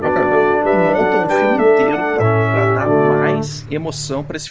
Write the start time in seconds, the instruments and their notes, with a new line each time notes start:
0.00 tuba B3, trombone D4, horn F#4, trumpet D5
0.31 tuba A3
0.63 tuba G3, horn B4, trumpet E5
0.94 tuba F#3, horn A4, trumpet F#5
1.27 tuba G3, horn B4, trumpet G5
1.57 tuba A3, horn A4, trumpet E5
1.92 trumpet F#5
2.19 tuba A2, trombone C#4, trumpet E5
2.52 horn G4
2.79 tuba D3, horn F#4, trumpet D5
2.85 trombone A3